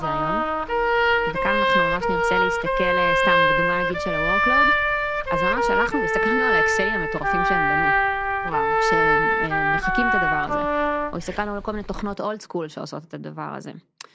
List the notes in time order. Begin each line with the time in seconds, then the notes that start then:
0.00 D#4
0.68 A#4
1.34 C5
2.00 A#4
2.64 C5
3.93 D5
5.25 C5
5.56 A#4
5.91 A4
7.21 G4
8.52 A4
9.49 G4
9.81 F#4
10.48 D4